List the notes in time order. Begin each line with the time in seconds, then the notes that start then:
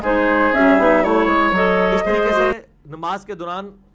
0.00 G#3 D#4 G#4 C5
0.52 C#4 E5
0.78 B3 D#4
1.02 A3 E4 C#5
1.26 G#3
1.51 F#3 A4 D#5
2.05 G#3 G#4 C5
2.32 F#4